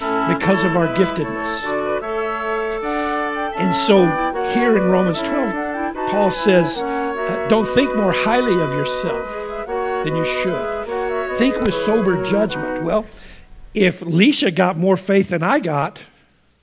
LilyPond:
<<
  \new Staff \with { instrumentName = "flute" } { \time 4/4 \tempo 4 = 149 a'4 cis''4 e''4 cis''4 | d''4 e''2 fis''4~ | fis''16 g''8 a''4 g''4 fis''4 d''16~ | d''8. e''4 fis''8 g''8 a''4 gis''16~ |
gis''8. fis''4 e''4 dis''4~ dis''16~ | dis''2.~ dis''8 e''8 | fis''4 dis''4 e''4 fis''8 e''8 | dis''4 cis''2 b'4 | }
  \new Staff \with { instrumentName = "oboe" } { \time 4/4 e'4 a'4 b'4 a'4~ | a'8 b'8 cis''2 d''4~ | d''8. e''4 d''4 cis''4 b'16~ | b'8. a'2 b'4~ b'16~ |
b'8. cis''2 b'4~ b'16~ | b'1 | cis''4 b'2 cis''4~ | cis''8 b'4. ais'4 fis'4 | }
  \new Staff \with { instrumentName = "clarinet" } { \time 4/4 cis'4 e'2. | fis'4 a'2.~ | a'4.~ a'16 d'8 e'8 fis'4~ fis'16~ | fis'8. e'4 d'8 e'8 fis'4 e'16~ |
e'8. cis'4 fis'2~ fis'16~ | fis'2. gis'4 | fis'2 gis'4 fis'4~ | fis'8 gis'16 a'16 gis'4 fis'8 e'8 dis'4 | }
  \new Staff \with { instrumentName = "bassoon" } { \time 4/4 a,4 a4 gis4 a4 | d4 a2 d'4~ | d'8. cis'4 b4 ais4 b16~ | b8. cis'4 d'4 dis'4 e'16~ |
e'8. ais2 b4~ b16~ | b2~ b8 ais8 gis4 | ais4 b4 gis4 ais4 | b4 e4 fis4 b,4 | }
>>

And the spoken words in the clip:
because of our giftedness. And so here in Romans 12, Paul says, uh, don't think more highly of yourself. than you should. Think with sober judgment. Well, if Leisha got more faith than I got,